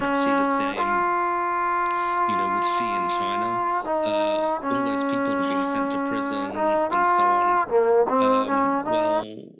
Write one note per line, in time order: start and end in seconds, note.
0.00 0.76 C#4
0.77 3.85 F4
3.85 4.61 D#4
4.61 6.53 C#4
6.54 6.90 D#4
6.90 7.67 F4
7.67 8.06 A#3
8.08 8.46 C4
8.46 8.85 C#4
8.85 9.23 D#4